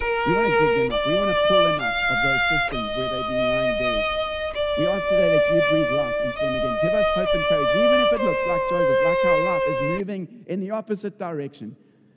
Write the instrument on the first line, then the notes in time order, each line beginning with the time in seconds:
violin
0.00 A#4
0.90 D5
1.79 F5
2.71 D#5
4.55 D5
6.36 D#5
7.26 D5
8.17 C5